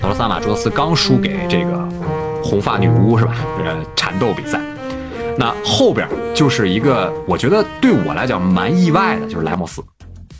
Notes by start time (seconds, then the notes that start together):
0.01 C4
0.36 A#3
0.69 G#3
1.03 G3
1.36 F3
2.05 D#3
2.74 A#2
3.39 D#3
4.10 D#4
4.43 D4
4.76 C4
5.14 A#3
5.42 G#3
6.14 A#3
6.81 D#3
7.49 D#4
7.85 D4
8.18 C4
8.52 A#3
8.85 A3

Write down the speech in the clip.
罗斯纳马朱纳斯刚输给这个红发女巫是吧？呃，缠斗比赛，那后边就是一个我觉得对我来讲蛮意外的，就是莱莫斯。